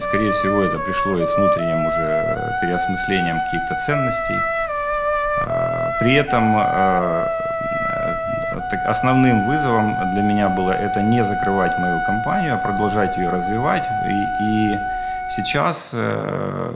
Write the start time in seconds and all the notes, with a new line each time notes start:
0.00 D5
0.75 C#5
1.18 D5
1.57 E5
2.35 F#5
3.90 E5
4.67 D5
5.47 E5
6.26 F#5
7.00 E5
8.57 F#5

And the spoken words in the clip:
Скорее всего, это пришло и с внутренним уже переосмыслением каких-то ценностей. Э, при этом основным вызовом для меня было это не закрывать мою компанию, а продолжать ее развивать. И, и сейчас